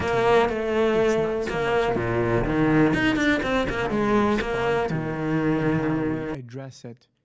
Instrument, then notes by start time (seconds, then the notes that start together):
cello
0.00 A#3
0.49 A3
1.49 A#3
1.95 A#2
2.44 D#3
2.93 D#4
3.16 D4
3.42 C4
3.69 A#3
3.90 G#3
4.40 A#3
4.89 D#3